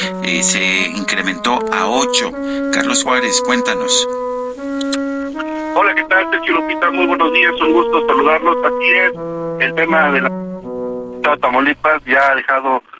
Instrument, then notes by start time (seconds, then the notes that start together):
bassoon
0.00 F#3
0.75 G#3
1.54 A3
1.89 B3
2.31 C#4
3.03 B3
4.55 C#4
5.33 D#4
6.10 E4
6.48 D#4
6.84 C#4
7.19 B3
7.61 A#3
8.38 B3
9.13 E3
9.87 F#3
10.60 B2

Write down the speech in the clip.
eh, se incrementó a 8. Carlos Juárez, cuéntanos. Hola, ¿qué tal, Sergio Lupita? Muy buenos días, un gusto saludarlos. Así es, el tema de la Tamaulipas ya ha dejado